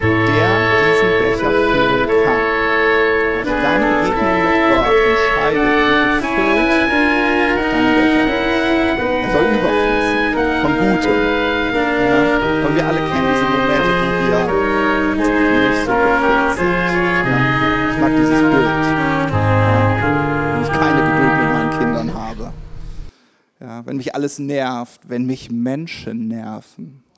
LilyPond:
<<
  \new Staff \with { instrumentName = "oboe" } { \time 4/4 \tempo 4 = 87 cis''2 b'4 cis''4~ | cis''4 b'8 a'8 e''2 | fis''4 gis''2 fis''4~ | fis''2 gis''4 fis''8 f''8~ |
f''2 dis''2~ | dis''4 cis''4 c''4 ais'4 | c''8 cis''8 dis''4 ais'2 | gis'2 g'2 | }
  \new Staff \with { instrumentName = "oboe" } { \time 4/4 a'2 b'4 a'4~ | a'4 gis'4 a'4 cis''4 | d''4 cis''8 b'8 ais'2~ | ais'4 b'2 ais'4 |
b'4 ais'2 c''4~ | c''4 ais'4 gis'4 f'8 g'8 | gis'2~ gis'8 g'16 f'16 g'4 | dis'4 f'4 dis'2 | }
  \new Staff \with { instrumentName = "cello" } { \time 4/4 e'1~ | e'4 d'4 e'4 a'4~ | a'4 e'4 f'4 dis'4 | e'4 dis'2.~ |
dis'4 d'4 g'2 | gis'4 dis'2 cis'4 | f'4 dis'2~ dis'8 cis'8 | c'4 ais2. | }
  \new Staff \with { instrumentName = "tuba" } { \time 4/4 a,4 a4 gis4 a4~ | a4 b4 cis'4 a4 | d'4 cis'4 d'4 dis'4 | cis'4 b8 ais8 gis4 ais4 |
gis4 ais4 dis4 c'4 | f4 g4 gis4 ais4 | f4 c8 cis8 dis2 | gis,4 d4 dis2 | }
>>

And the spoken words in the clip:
der diesen Becher füllen kann. Also deine Begegnung mit Gott entscheidet, wie gefüllt dein Becher ist. Er soll überfließen von Gutem. Ja? Aber wir alle kennen diese Momente, wo wir nicht so gefüllt sind. Ja? Ich mag dieses Bild. Ja, wenn ich keine Geduld mit meinen Kindern habe. Ja, wenn mich alles nervt, wenn mich Menschen nerven.